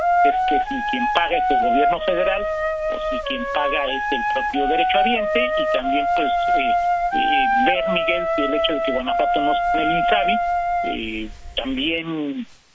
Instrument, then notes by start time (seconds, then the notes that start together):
flute
0.00 F5
0.30 F#5
0.65 G#5
1.30 F#5
1.62 F5
1.96 D#5
3.23 C#5
3.87 G#5
4.52 F#5
5.15 D#5
5.81 F5
7.10 G5
7.74 E5
9.04 F5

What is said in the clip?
es que si quien paga es el gobierno federal o si quien paga es el propio derechohabiente y también pues eh, eh, ver Miguel si el hecho de que Guanajuato no esté en el INSABI eh, también